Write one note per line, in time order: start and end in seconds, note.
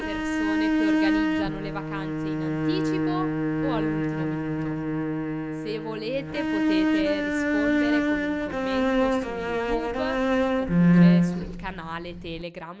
0.00 1.45 D#4
1.45 6.33 D#3
6.34 7.05 D#4
7.05 8.49 D4
8.52 9.22 C4
9.22 9.94 A#3
9.94 10.66 C4
10.68 11.40 F3